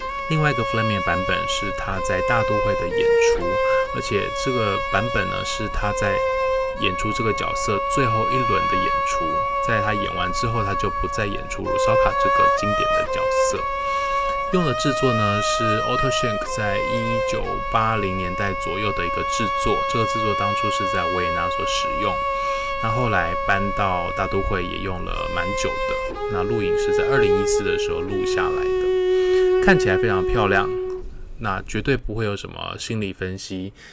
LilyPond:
\new Staff \with { instrumentName = "viola" } { \time 4/4 \tempo 4 = 62 cis''2 c''4 ais'8 c''8 | cis''2 c''4 cis''4~ | cis''1 | c''8 cis''8 dis''8 c''8 cis''4 dis''4~ |
dis''4 c''4 cis''2~ | cis''1~ | cis''2 c''4 gis'4~ | gis'4 fis'2. | }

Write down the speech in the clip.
另外一个 Fleming 版本是他在大都会的演出，而且这个版本呢是他在。演出这个角色最后一轮的演出，在他演完之后，他就不再演出鲁烧卡这个经典的角色。用的制作呢是 Otto Schenk 在一九八零年代左右的一个制作，这个制作当初是在维也纳所使用，那后来搬到大都会也用了蛮久的。那录影是在二零一四的时候录下来的，看起来非常漂亮，那绝对不会有什么心理分析